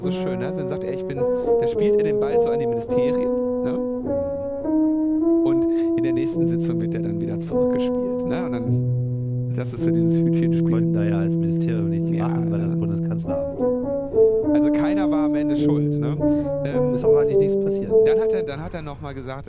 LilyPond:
\new Staff \with { instrumentName = "tuba" } { \time 4/4 \tempo 4 = 104 fis2 b8 ais8 gis4 | ais4 b2 cis'4 | dis'4 e'2 e4~ | e4 b2 b,4~ |
b,4 e2.~ | e2. cis'8 b8 | cis'8 a8 d'2 d4 | d'8 cis'8 b8 a8 g4 a4 | }